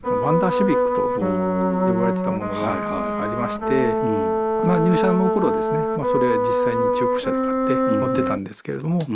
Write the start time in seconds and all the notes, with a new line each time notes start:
0.03 B3
1.20 F#3
2.39 G#3
3.59 A3
6.00 B3
7.22 C4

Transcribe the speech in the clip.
ワンダーシビックと呼ばれてたものがありまして、はいはいうん、まあ入社の頃ですね、まあ、それは実際に中古車で買って乗ってたんですけれども、うん。